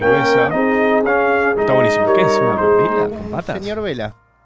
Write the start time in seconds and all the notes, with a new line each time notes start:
0.00 A#3 C#4 A#4 G5
0.50 C4 D#4 G#4 D#5
1.02 C#4 F5
1.55 G#3 D#4 D#5
2.05 G3 A#4 C#5
2.57 G#3 G#4 C5